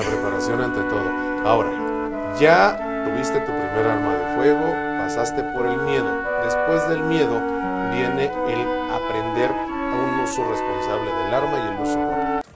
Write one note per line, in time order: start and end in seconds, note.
0.00 1.36 B2
0.00 2.77 D4
0.00 2.09 F#4
0.00 2.07 B4
1.36 1.71 B3
1.76 2.11 A3
2.09 2.78 G#3
2.09 2.78 B4
2.09 3.45 E5
2.77 3.46 A3
2.77 3.46 C#4
2.77 5.53 A4
3.45 5.52 D3
3.45 5.55 D4
3.45 6.21 F#5
5.53 6.22 A#3
5.53 6.23 C#4
5.53 7.59 F#4
6.22 6.91 B3
6.22 6.92 B3
6.22 6.90 D5
6.90 7.61 A#3
6.90 8.28 C#4
6.90 8.97 F#5
7.59 8.30 F#3
7.59 8.27 A#4
8.27 8.99 B3
8.27 8.97 D#4
8.27 9.65 B4
8.99 9.32 E4
8.99 10.37 E4
8.99 9.68 G#5
9.32 9.66 D#4
9.67 10.36 C#4
9.67 10.33 C#5
9.67 11.06 A5
10.33 11.06 D#4
10.33 11.04 F#4
10.33 12.06 B4
11.04 11.73 E4
11.04 11.75 E4
11.04 11.74 G#5
11.74 12.41 D3
11.74 12.07 D4
11.74 12.41 F#5
12.07 12.41 C#4
12.07 12.41 A4